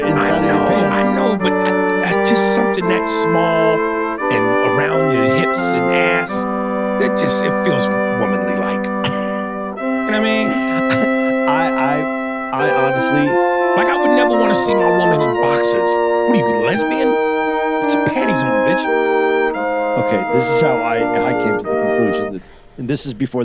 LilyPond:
<<
  \new Staff \with { instrumentName = "trumpet" } { \time 4/4 \tempo 4 = 86 g'2 d''2 | c''2 d''4 e''4 | f''4 d''2.~ | d''2 e''2~ |
e''2 g''4 a''4~ | a''8 ais''8 b''16 a''8 b''16 ais''2 | g''2 gis''4 g''4 | f''2. dis''4 | }
  \new Staff \with { instrumentName = "horn" } { \time 4/4 d'2 a'4 ais'4 | a'2 g'2 | a'4 g'2.~ | g'1~ |
g'2 c''2 | d''4 dis''4 d''2 | ais'2 c''4 g'4 | c''4 ais'4. gis'8 g'4 | }
  \new Staff \with { instrumentName = "saxophone" } { \time 4/4 ais2 d'4 g'4 | e'2 d'4 c'4~ | c'4 b2.~ | b2 c'2~ |
c'2 g'8 e'8 f'4~ | f'1 | dis'1~ | dis'2 d'4 ais4 | }
  \new Staff \with { instrumentName = "bassoon" } { \time 4/4 g,4 g4 fis4 g4 | a2 b4 c'4 | f4 g2.~ | g2 c'2~ |
c'2 b8 c'8 f'8 e'8 | d'8 c'8 ais8 a8 ais2 | dis4 dis'8 d'8 c'4 ais4 | gis4 ais4 ais,4 dis4 | }
>>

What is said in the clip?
inside know, of your pants. I know, but I, I just something that small and around your hips and ass. That just it feels womanly like. you know what I mean? I I I honestly Like I would never want to see my woman in boxers. What are you, lesbian? Put some panties on, bitch. Okay, this is how I I came to the conclusion that and this is before